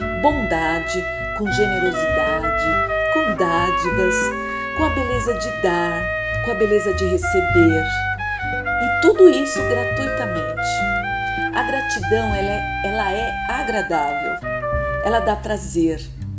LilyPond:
\new Staff \with { instrumentName = "trumpet" } { \time 4/4 \tempo 4 = 125 e''2. fis''4 | dis''4 e''4 dis''4 cis''4 | b'4 cis''2 dis''4~ | dis''2. f''4 |
fis''4 gis''8 fis''8 f''4 dis''4~ | dis''2 f''4 g''4 | gis''4 g''2.~ | g''4 f''4 dis''8 d''4. | }